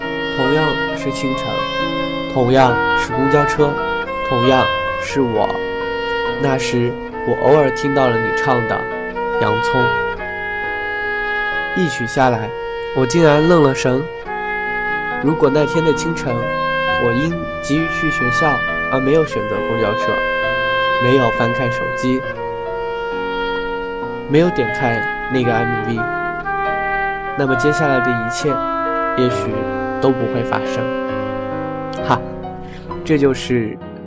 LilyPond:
\new Staff \with { instrumentName = "oboe" } { \time 4/4 \tempo 4 = 59 ais'4 c''4. ais'8 a'8 ais'8 | c''4 ais'2 a'4~ | a'4 ais'4 gis'2 | ais'2 gis'4 ais'4 |
c''4 d''2 c''4~ | c''2 ais'2 | gis'4 g'8 f'8 g'4 f'4 | e'4 c'2. | }